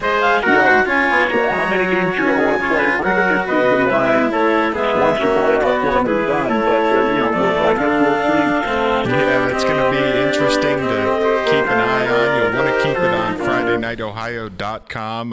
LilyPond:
<<
  \new Staff \with { instrumentName = "clarinet" } { \time 4/4 \tempo 4 = 139 dis''8 f''8 fis''4 gis''4 ais''4~ | ais''4 gis''2 fis''4 | dis''4 e''4 cis''4 e''4~ | e''4 d''8 cis''8 b'4 cis''4~ |
cis''4 d''4 f''2~ | f''4 g''4 dis''4 d''4~ | d''4 dis''2 f''8 dis''8 | d''4 c''2 ais'4 | }
  \new Staff \with { instrumentName = "trumpet" } { \time 4/4 c''4 ais'8 c''8 cis''2~ | cis''4. gis'8 cis''8 b'8 ais'4 | b'2 a'4 gis'4 | fis'2 gis'4 a'4~ |
a'1~ | a'4 g'2.~ | g'2 c''2 | ais'2 a'4 f'4 | }
  \new Staff \with { instrumentName = "cello" } { \time 4/4 gis'4 fis'4 f'4 fis'4~ | fis'2 f'4 fis'4~ | fis'4 e'2 b4 | cis'4 b4 e'2~ |
e'4 a4 d'2 | c'4 d'4 c'4 d'4~ | d'4 c'4 g'4 f'4~ | f'4 g'4 f'8 dis'8 d'4 | }
  \new Staff \with { instrumentName = "bassoon" } { \time 4/4 gis4 dis'4 cis'8 b8 ais8 gis8 | fis4 cis'4 cis4 fis4 | b4 gis4 a4 gis4 | ais4 b4 e4 a4~ |
a4 f8 e8 d4 d'4 | a4 b4 c'2 | b4 c'4. ais8 a4 | ais4 dis4 f4 ais,4 | }
>>